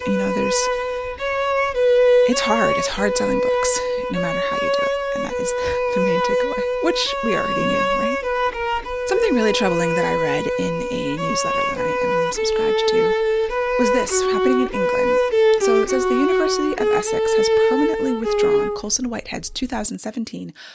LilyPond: \new Staff \with { instrumentName = "violin" } { \time 4/4 \tempo 4 = 102 b'2 cis''4 b'4 | cis''4 b'2 cis''4~ | cis''4 b'2. | cis''2 b'8 ais'8 b'4~ |
b'2. cis''4 | b'4 a'2 b'4 | fis'4 b'4 a'8 g'8 fis'4~ | fis'8 gis'8 a'2 gis'4 | }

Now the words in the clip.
You know, there's, it's hard. It's hard selling books, no matter how you do it. And that is the main takeaway, which we already knew, right? Something really troubling that I read in a newsletter that I am subscribed to was this happening in England. So it says the University of Essex has permanently withdrawn Colson Whitehead's 2017